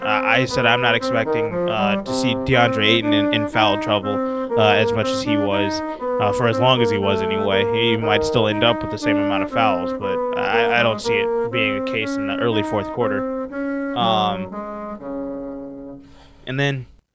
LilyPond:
\new Staff \with { instrumentName = "bassoon" } { \time 4/4 \tempo 4 = 120 c'4 b4 c'8 dis8 f8 g8 | c4 c'4 d'4 dis'4 | c'4 ais4 c'8 d'8 dis'4 | b4 c'8 ais8 a4 ais4 |
dis4 dis'4 d'4 c'4 | b4 ais8 gis8 ais4 c'4 | cis'4 dis'4 c'4 cis'4 | fis4 gis4 cis2 | }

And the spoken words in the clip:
Uh, I said I'm not expecting uh to see DeAndre Ayton in, in foul trouble uh, as much as he was. Uh, for as long as he was anyway, he might still end up with the same amount of fouls, but I, I don't see it being a case in the early fourth quarter. Um, and then